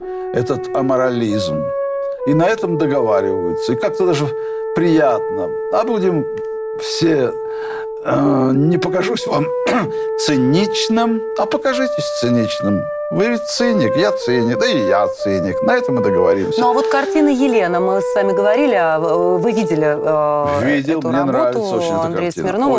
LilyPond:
\new Staff \with { instrumentName = "horn" } { \time 4/4 \tempo 4 = 95 fis'2 cis''4. b'8 | a'1~ | a'1~ | a'4 g'8 fis'4 b'4 a'8~ |
a'2~ a'8 d''4.~ | d''4. c''4 ais'8 c''4 | d''8 c''8 b'4 a'4 g'8 a'8 | b'2 a'2 | }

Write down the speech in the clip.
этот аморализм. И на этом договариваются. И как-то даже приятно. А будем все... Э, не покажусь вам циничным, а покажитесь циничным. Вы ведь циник, я циник, да и я циник. На этом мы договоримся. Ну, а вот картина Елена, мы с вами говорили, а вы видели э, Видел, эту мне работу нравится очень Андрея эта Смирнова.